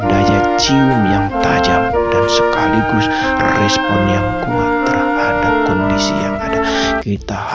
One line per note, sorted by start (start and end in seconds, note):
0.00 0.62 D4
0.00 0.64 F4
0.00 1.29 A#4
0.00 0.64 F5
0.62 1.26 D#4
0.62 0.96 D#4
0.62 1.29 G5
0.96 1.28 D4
1.28 1.90 A3
1.28 1.92 C4
1.28 1.91 C5
1.28 1.94 F5
1.90 2.54 A#3
1.90 2.56 F4
1.90 3.19 A#4
1.90 2.55 D5
2.54 3.17 D#4
2.54 4.46 D#4
2.54 3.83 G5
3.20 3.84 C4
3.20 4.48 C5
3.83 4.50 F3
3.83 5.74 F5
4.46 4.79 A#3
4.46 6.37 D4
4.46 6.39 A#4
4.79 5.11 C4
5.14 5.44 D4
5.44 5.76 A3
5.76 6.39 G3
5.76 7.02 E5
6.39 7.02 A3
6.39 7.02 C#4
6.39 6.70 A4
6.72 7.02 G4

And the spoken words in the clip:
daya cium yang tajam dan sekaligus respon yang kuat terhadap kondisi yang ada. Kita